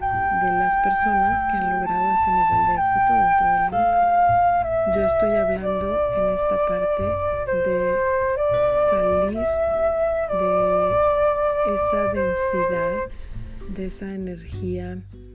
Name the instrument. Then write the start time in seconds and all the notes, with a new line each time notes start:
flute
0.00 G5
1.85 A5
2.76 G5
3.71 F5
4.63 E5
5.62 D5
7.47 C5
8.36 D5
9.34 E5
10.28 D5
12.15 C5